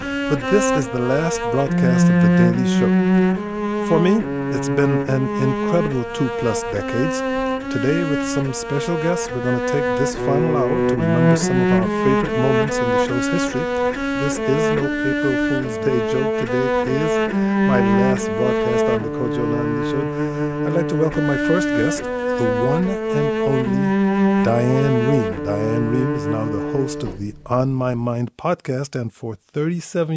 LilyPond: \new Staff \with { instrumentName = "cello" } { \time 4/4 \tempo 4 = 71 cis'8 c'8 ais4 f4 fis4 | gis4 cis4 gis4 ais4 | c'4 cis'4 ais4 b4 | b,4 e8 fis8 gis8 a8 b8 cis'8 |
b8 cis'8 a8 d'4 a4 b8 | a8 g4 a4 d4.~ | d4 d'4 b4 a4 | g4 a4 d2 | }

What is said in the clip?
but this is the last broadcast of the daily show. For me, it's been an incredible two plus decades. Today, with some special guests, we're going to take this final hour to remember some of our favorite moments in the show's history. This is no April Fool's Day joke. Today is my last broadcast on the Kojo Nnamdi show. I'd like to welcome my first guest, the one and only Diane Rehm. Diane Rehm is now the host of the On My Mind podcast and for 37